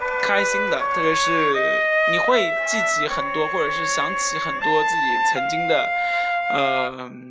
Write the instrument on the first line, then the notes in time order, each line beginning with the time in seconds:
trumpet
0.00 B4
0.79 C#5
1.53 D#5
2.30 E5
3.08 C#5
4.61 A5
5.35 F5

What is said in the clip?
开心的，特别是你会记起很多，或者是想起很多自己曾经的。呃，